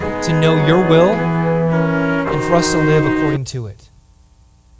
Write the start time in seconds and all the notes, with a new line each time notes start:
0.00 G#3 B3 D#4 G#4
0.58 F#3
1.11 E3 E4
1.71 C#4 A#4
2.24 D#3 D#4 F#4 C5